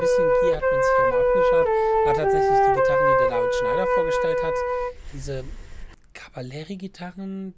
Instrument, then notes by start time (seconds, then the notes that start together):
flute
0.00 B4
0.61 C5
1.11 B4
1.65 A4
2.21 G4
2.76 C5
3.30 B4